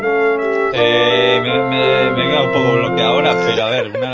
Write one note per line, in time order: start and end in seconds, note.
0.00 0.71 A3
0.00 0.74 C#4
0.00 0.38 A4
0.00 0.37 F5
0.37 0.74 G4
0.37 0.73 E5
0.74 1.45 A#3
0.74 1.45 D4
0.74 1.08 F4
0.74 1.09 D5
1.08 1.44 G4
1.08 1.45 E5
1.44 1.80 A3
1.44 3.59 C4
1.44 2.15 A4
1.44 2.16 F5
1.80 2.16 G3
2.16 2.52 F3
2.16 2.89 A#4
2.16 2.85 E5
2.55 2.85 C3
2.85 3.57 F3
2.85 3.59 A4
2.85 3.57 F5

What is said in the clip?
Eh, me, me, me, he quedado un poco bloqueado ahora, pero a ver, una de